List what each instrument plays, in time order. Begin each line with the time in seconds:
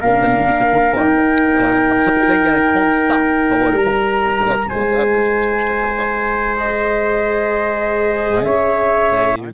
0.00 tuba A#3, viola D4, trumpet A#4, flute F5
0.96 tuba D#4, viola D#4, flute G5
3.71 tuba G3, flute A#5
4.68 tuba G#3, trumpet C5, flute G#5
6.56 viola G#4, flute D#5
8.43 tuba C#4, trumpet C#5, flute E5